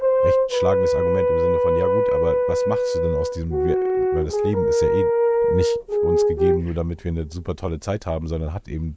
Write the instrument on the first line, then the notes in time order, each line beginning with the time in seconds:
horn
0.00 C5
0.50 B4
3.50 F#4
4.29 G#4
4.53 A#4
5.88 G#4
6.37 G4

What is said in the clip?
echt schlagendes Argument im Sinne von, ja gut, aber was machst du denn aus diesem, weil das Leben ist ja eh nicht für uns gegeben, nur damit wir eine super tolle Zeit haben, sondern hat eben